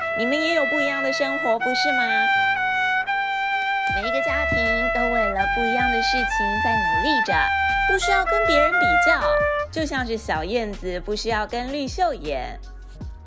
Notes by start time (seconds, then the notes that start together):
0.00 E5
1.59 F#5
2.08 G5
2.55 F#5
3.06 G5
4.02 E5
5.37 G5
6.30 A5
7.27 G5
8.00 F5
8.25 E5
8.71 F5
9.20 D5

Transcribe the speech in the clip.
你们也有不一样的生活，不是吗？每一个家庭都为了不一样的事情在努力着，不需要跟别人比较，就像是小燕子不需要跟绿袖眼，